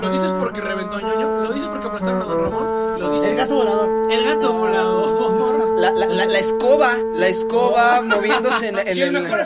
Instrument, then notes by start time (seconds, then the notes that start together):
bassoon
0.01 F#3
0.50 G#3
1.01 A3
1.49 G#3
2.00 F#3
2.26 E3
2.49 A3
3.00 D3
3.46 A3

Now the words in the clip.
¿Lo dices porque reventó a ñoño? ¿Lo dices porque aplastaron a Don Ramón? ¿Lo dices? El gato volador. El gato volador. La, la, la, la escoba, la escoba moviéndose en, en y el mejor el...